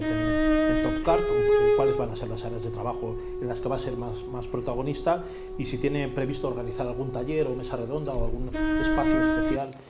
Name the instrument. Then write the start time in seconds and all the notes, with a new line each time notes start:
viola
0.00 D#4
1.05 G#4
2.04 F#4
8.53 D#4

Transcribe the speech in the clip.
a tener en TopCart, eh, cuáles van a ser las áreas de trabajo en las que va a ser más, protagonista, y si tiene previsto organizar algún taller o mesa redonda o algún espacio especial